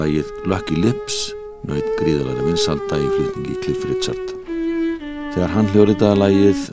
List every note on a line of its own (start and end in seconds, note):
0.00 1.66 G#4
1.69 2.24 A4
2.24 2.77 G#4
2.77 3.32 G4
3.32 4.43 F#4
4.47 4.99 E4
4.99 6.10 D4
6.10 6.65 C#4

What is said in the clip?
lagið Lucky Lips nöyð gríðalara vinsalda í flutningi Cliff Richard. Þegar hann hljóriðaði lagið